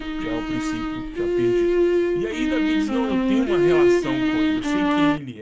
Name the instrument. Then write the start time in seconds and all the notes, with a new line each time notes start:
viola
0.00 D#4
1.15 F4
2.32 D#4
2.87 C4
3.46 F4
4.02 D#4
4.63 D4